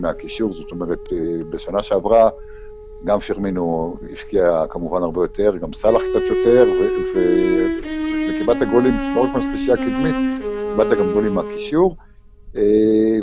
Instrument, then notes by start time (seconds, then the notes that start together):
viola
0.00 G#4
5.87 F#4
7.14 E4
7.84 D#4
8.48 C#4
9.75 C4
10.40 G#3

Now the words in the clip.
מהקישור, זאת אומרת, אה, בשנה שעברה גם פרמינו השקיע כמובן הרבה יותר, גם סאלח קצת יותר, וקיבלת גולים לא רק מהשלישייה הקדמית, קיבלת גם גולים מהקישור. אה,